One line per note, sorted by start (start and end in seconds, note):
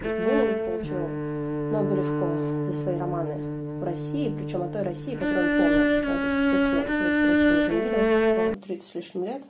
0.03 0.83 A3
0.83 5.21 D3
5.21 6.03 D4
6.03 6.86 C#4
6.87 7.70 D4
7.70 8.53 A3